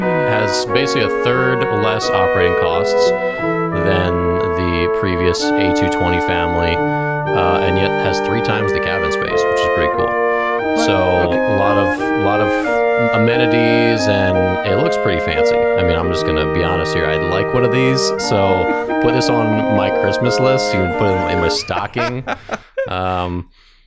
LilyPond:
<<
  \new Staff \with { instrumentName = "trumpet" } { \time 4/4 \tempo 4 = 89 b'4 cis''2 dis''4 | e''4. d''8 cis''2 | fis''2~ fis''8. g''4~ g''16~ | g''8. d''4 dis''4 d''4 g''16~ |
g''8. gis''4 g''4 f''4 g''16~ | g''8. gis''8 g''8 f''2 dis''16~ | dis''2. f''4 | g''2 f''2 | }
  \new Staff \with { instrumentName = "horn" } { \time 4/4 fis'4. gis'8 ais'4 b'4~ | b'4 a'8 gis'8 a'2~ | a'2~ a'8. ais'4~ ais'16~ | ais'4.~ ais'16 c''4 ais'4~ ais'16~ |
ais'8. c''4 ais'8 c''8 d''4 dis''16~ | dis''2~ dis''8. d''4 ais'16~ | ais'1~ | ais'4 c''2 ais'8 gis'8 | }
  \new Staff \with { instrumentName = "trombone" } { \time 4/4 dis'4 cis'4 fis'2 | b4 e'2. | d'1~ | d'8. g'4 f'2 dis'16~ |
dis'4~ dis'16 f'8 g'8 gis'8 ais'4~ ais'16~ | ais'8. dis'4 c''4 ais'4 g'16~ | g'2. d'4 | dis'2. d'4 | }
  \new Staff \with { instrumentName = "tuba" } { \time 4/4 b4 ais4 fis4 b8 a8 | gis8 fis8 e4 a2 | d'2 d8. g4~ g16~ | g4.~ g16 a4 ais4 dis'16~ |
dis'16 cis'8 c'8 d'8 dis'4 ais4 dis'16~ | dis'16 d'8 c'8 ais8 gis4 ais4~ ais16 | dis2 g4 ais4 | dis'8 d'8 c'8 ais8 gis4 ais4 | }
>>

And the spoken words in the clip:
has basically a third less operating costs than the previous A220 family, uh, and yet has three times the cabin space, which is pretty cool. What? So okay. a lot of lot of amenities and it looks pretty fancy. I mean, I'm just going to be honest here. I'd like one of these. So put this on my Christmas list. You can put it in my stocking. Um,